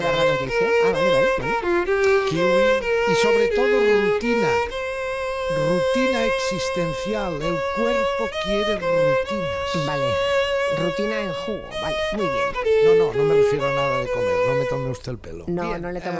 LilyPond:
\new Staff \with { instrumentName = "violin" } { \time 4/4 \tempo 4 = 128 c''4 ais'4 c''4 ais'8 f'8 | g'4 c''4 ais'4. gis'8~ | gis'4 ais'4 c''2~ | c''2.~ c''8. cis''16~ |
cis''4.~ cis''16 dis''4 c''4 cis''16~ | cis''1~ | cis''4 dis''4 cis''8. b'16 a'4 | gis'4 cis''4 b'2 | }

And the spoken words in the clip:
dar la noticia. Ah, vale, vale, bueno. Kiwi. Y sobre todo rutina. Rutina existencial. El cuerpo quiere rutinas. Vale. rutina en jugo, vale, muy bien. No, no, no me refiero a nada de comer, no me tome usted el pelo. No, no le tomo